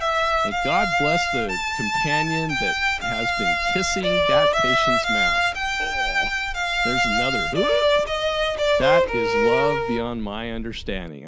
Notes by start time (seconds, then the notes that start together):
0.00 E5
0.50 F5
1.48 A5
2.48 G5
3.01 F5
4.03 D5
4.53 E5
5.03 F5
5.55 G5
6.54 F5
7.55 D5
8.06 D#5
8.58 D5
8.81 C5
9.07 A#4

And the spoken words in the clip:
And God bless the companion that has been kissing that patient's mouth. Oh, there's another. That is love beyond my understanding.